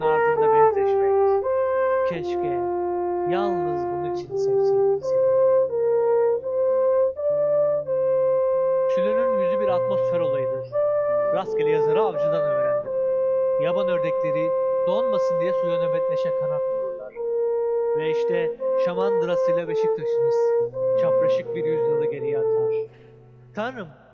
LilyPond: \new Staff \with { instrumentName = "horn" } { \time 4/4 \tempo 4 = 84 ais'8 a'8 g'4 c''4 f'4~ | f'2 g'4 c''4 | ais'4 c''4 d''4 c''4~ | c''2. d''4 |
a'4 d''4 c''2~ | c''1 | ais'2 c''8 ais'8 c''8 a'8 | ais'4 c''4 ais'4 a'4 | }